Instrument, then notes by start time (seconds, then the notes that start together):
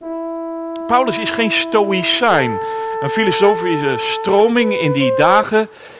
horn
0.01 E4
2.27 A4
4.55 B4
4.99 C5